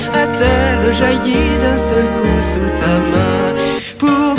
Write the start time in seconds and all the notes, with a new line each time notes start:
0.00 A#3 D4 A#4 F5
1.29 D#3 G4 D#5
2.55 G#3 D#4 G#4 C5
3.19 A#3 C#4 C#5
3.52 G4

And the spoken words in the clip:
a-t-elle jailli d'un seul coup sous ta main? Pour